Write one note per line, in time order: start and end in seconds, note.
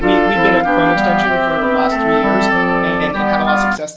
0.00 0.32 D4
0.00 0.31 F4
0.00 0.63 A4
0.00 1.26 F5
0.34 0.65 C4
0.34 0.64 E4
0.64 0.94 B3
0.64 0.95 D4
0.64 1.89 G4
0.94 1.25 G3
0.94 1.26 B3
1.26 3.13 C4
1.26 1.59 C4
1.26 2.50 E5
1.60 1.91 B3
1.90 2.21 A3
1.90 3.13 A4
2.21 2.51 G3
2.50 3.13 F3
2.50 3.75 D5
3.13 3.75 G3
3.13 3.77 B3
3.13 3.45 G4
3.45 3.76 F4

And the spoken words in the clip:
we we've been a Chrome extension for last three years and, and had a lot of success